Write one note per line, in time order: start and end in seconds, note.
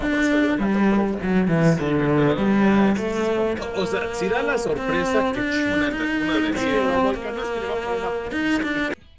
0.01 0.58 D4
0.58 1.17 G3
1.22 1.48 F#3
1.48 1.77 E3
1.79 2.36 D3
2.36 2.96 G3
2.97 3.56 A3
3.58 4.76 A#3
4.76 5.35 C4
5.35 5.91 D4
5.91 6.51 D#4
6.55 7.14 C4
7.14 8.31 A#3
8.31 8.61 D#4
8.62 8.92 D4